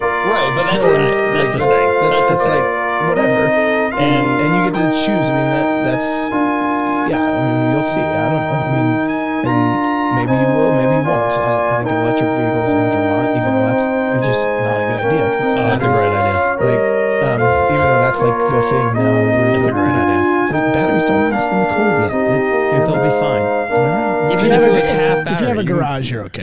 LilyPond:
<<
  \new Staff \with { instrumentName = "trumpet" } { \time 4/4 \tempo 4 = 76 d''4 dis''4 f''4 d''4 | dis''4 f''4 g''4. gis''8~ | gis''4 g''2~ g''8 gis''8 | ais''4 gis''2 g''4~ |
g''2 gis''4 g''4 | f''4 dis''4 f''4 cis''4 | dis''4 gis''4 g''4 f''4 | dis''4 f''2 g''4 | }
  \new Staff \with { instrumentName = "horn" } { \time 4/4 ais'2 c''4. ais'8~ | ais'8 a'8 ais'2.~ | ais'1~ | ais'4 c''4 d''4 ais'4~ |
ais'4 c''2 ais'4 | gis'8 cis''4. c''4 ais'4 | gis'8 g'8 f'4 ais'4. gis'8 | g'4 c''4 ais'2 | }
  \new Staff \with { instrumentName = "trombone" } { \time 4/4 f'4 g'4 f'2 | dis'4 f'4 dis'2 | f'4 dis'2. | f'4 dis'4 f'4 dis'4~ |
dis'2. cis'8 dis'8 | f'4 ais'4 f'2 | dis'4 f'4 dis'4 d'4 | dis'2 d'4 ais4 | }
  \new Staff \with { instrumentName = "tuba" } { \time 4/4 ais4 g4 a4 ais4 | c'4 d'4 dis'2 | d'4 dis'4 dis4 dis'4 | d'4 c'4 ais4 dis'4 |
d'4 c'4 gis4 ais8 c'8 | cis'4 g4 a4 ais4 | c'4 d'4 dis'4 ais4 | c'8 ais8 gis4 ais4 dis4 | }
>>